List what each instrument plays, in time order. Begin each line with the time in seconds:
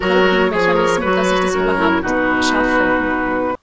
0.00 bassoon F#3, clarinet F#4, oboe A#4, flute C#5
0.49 bassoon F3, clarinet G#4, oboe G#4
0.74 oboe A#4
1.00 bassoon F#3, clarinet F#4, oboe B4
1.53 bassoon F#2, oboe A#4
1.77 clarinet E4
2.02 bassoon B2, clarinet D#4, oboe F#4, flute B4